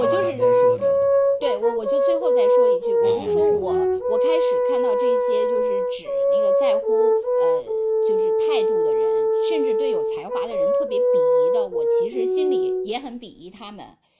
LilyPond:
\new Staff \with { instrumentName = "horn" } { \time 4/4 \tempo 4 = 149 cis''4 b'4 cis''4. b'8 | ais'8 cis''4 b'4. ais'4 | gis'4 fis'4 b'2~ | b'2. cis''4~ |
cis''4 a'4 b'4 a'4~ | a'1~ | a'4. b'8 cis''4 b'4~ | b'4 ais'4 fis'2 | }